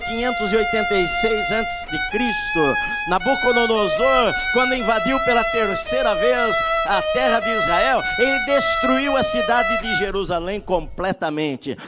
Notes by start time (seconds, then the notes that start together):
0.00 F5
1.88 F#5
2.10 G#5
3.20 F#5
3.75 D#5
3.98 E5
4.25 F#5
4.78 E5
5.86 D#5
6.35 E5
6.90 D#5
7.41 E5
7.97 F#5
8.48 E5
9.03 D#5
9.55 E5
9.83 F#5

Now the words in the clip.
586 antes de Cristo, Nabucodonosor, quando invadiu pela terceira vez a terra de Israel, ele destruiu a cidade de Jerusalém completamente.